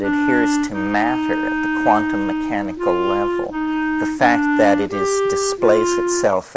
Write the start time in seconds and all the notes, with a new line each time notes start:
0.00 D4
0.70 D#4
2.76 F4
3.49 D#4
4.17 D4
4.88 G4
5.58 F4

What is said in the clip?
adheres to matter at the quantum mechanical level the fact that it is displays itself